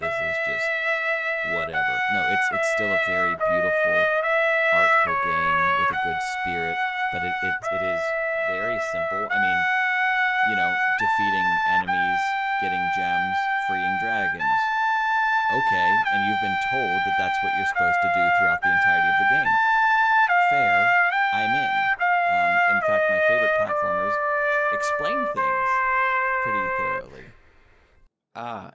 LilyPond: \new Staff \with { instrumentName = "trumpet" } { \time 4/4 \tempo 4 = 71 e''2 fis''4 e''4 | dis''4 e''4 cis''4 fis''4~ | fis''4 e''2 fis''4~ | fis''4 a''4 g''2~ |
g''4 a''2 g''4~ | g''4 f''4 g''4 a''4 | f''4 g''4 f''4 dis''4 | d''2 c''2 | }